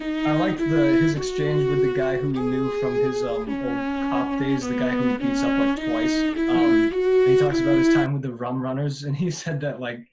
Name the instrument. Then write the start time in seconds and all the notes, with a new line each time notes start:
viola
0.00 D#4
0.58 E4
1.16 F#4
2.35 G#4
3.47 C#4
4.61 B3
5.20 C#4
5.77 D#4
6.36 E4
6.91 F#4
7.51 E4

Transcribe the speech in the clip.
I liked the his exchange with the guy who he knew from his um old cop days, the guy who he beats up like twice. Um, and he talks about his time with the rum runners, and he said that like